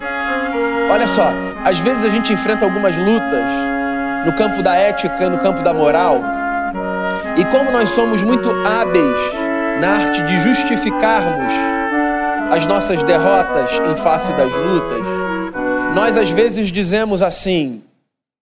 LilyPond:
<<
  \new Staff \with { instrumentName = "flute" } { \time 4/4 \tempo 4 = 116 f''2 dis''2~ | dis''2 f''2~ | f''2. fis''4 | f''4 dis''2 cis''4~ |
cis''4 d''4 e''4 fis''4~ | fis''4 g''2 fis''4 | e''4 fis''8 e''8 dis''4 e''8 dis''8 | cis''2 b'2 | }
  \new Staff \with { instrumentName = "oboe" } { \time 4/4 gis'4 ais'2 gis'4~ | gis'1~ | gis'2. ais'4 | f'4 ais'4 gis'2 |
ais'4 b'4 a'2~ | a'4 b'4 a'2 | b'4 fis'2 b'4~ | b'4 ais'4 fis'2 | }
  \new Staff \with { instrumentName = "clarinet" } { \time 4/4 cis'2. c'4~ | c'2 cis'2~ | cis'1~ | cis'2 c'4 f'4 |
fis'2 e'4 d'4~ | d'2 e'4 d'4~ | d'4 cis'4 b8 cis'8 b4 | gis'4 fis'8 e'8 d'2 | }
  \new Staff \with { instrumentName = "bassoon" } { \time 4/4 cis'8 c'8 ais4 fis4 gis4~ | gis2 cis2~ | cis4 cis'4 c'4 ais4 | gis4 fis4 gis4 cis4 |
fis4 b4 cis'4 d'4 | cis'4 b4 cis'4 d'4 | gis4 ais4 b8 ais8 gis8 fis8 | e4 fis4 b,2 | }
>>